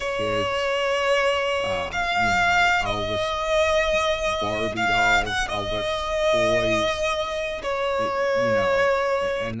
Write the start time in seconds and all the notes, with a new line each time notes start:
0.00 C#5
1.91 F5
2.85 D#5
4.76 F5
5.26 F#5
5.48 D#5
7.62 C#5